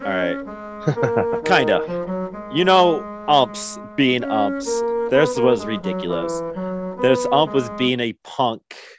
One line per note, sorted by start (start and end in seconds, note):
0.00 0.43 C#4
0.45 0.92 G#3
0.95 1.41 A#3
1.41 1.86 D#3
1.86 2.06 F3
2.06 2.29 F#3
2.32 4.17 G#3
4.17 4.64 C#4
4.64 5.11 A#3
5.12 5.33 B3
5.33 5.57 A#3
5.57 5.80 G#3
5.82 6.05 F#3
6.06 6.53 E3
6.54 6.96 F#3
6.96 7.42 B3
7.44 7.90 G#3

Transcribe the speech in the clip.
All right, kinda. You know, umps being umps. This was ridiculous. This ump was being a punk.